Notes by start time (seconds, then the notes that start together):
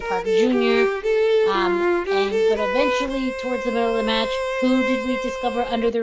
0.00 A#4
0.24 A4
0.52 G4
1.03 A4
1.54 F4
2.05 G4
2.30 A4
2.56 B4
3.09 C5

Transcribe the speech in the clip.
Park Jr., um, and, but eventually towards the middle of the match, who did we discover under the